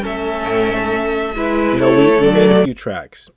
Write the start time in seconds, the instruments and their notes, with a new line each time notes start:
0.00 cello A3, viola C#4, violin A4 E5
1.35 cello G#3, viola E4, violin B4
1.79 cello A3, violin A4 C#5
2.20 cello F#3, viola A3, violin D5